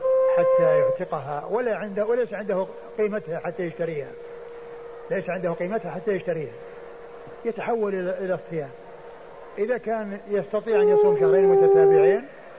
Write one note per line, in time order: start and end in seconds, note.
0.00 0.99 C5
0.99 10.65 A#4
10.69 11.17 G#4
11.17 12.18 G4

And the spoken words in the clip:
حتى يعتقها ولا عنده وليس عنده قيمتها حتى يشتريها. ليس عنده قيمتها حتى يشتريها. يتحول إلى الصيام. إذا كان يستطيع أن يصوم شهرين متتابعين